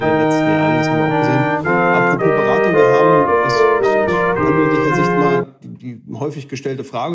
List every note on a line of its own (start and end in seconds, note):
0.00 1.64 D#3
0.00 1.09 D#4
0.00 1.63 A#4
0.00 1.62 G5
1.09 1.64 D4
1.63 2.18 F3
1.63 2.19 C4
1.63 2.17 A4
1.63 2.17 F5
2.17 2.71 G3
2.17 2.74 G4
2.17 2.72 A#4
2.17 3.26 D#5
2.71 3.25 A3
2.71 3.83 F4
2.71 3.27 C5
3.26 3.54 A#3
3.26 4.92 A#4
3.26 3.81 D5
3.54 3.78 A3
3.78 4.05 G3
3.78 4.10 D#4
3.78 4.06 D#5
4.06 4.34 F3
4.06 4.36 F4
4.06 4.34 D5
4.35 4.91 D#3
4.35 4.89 G4
4.35 5.44 C5
4.89 5.44 F3
4.89 5.44 F4
4.89 5.44 G#4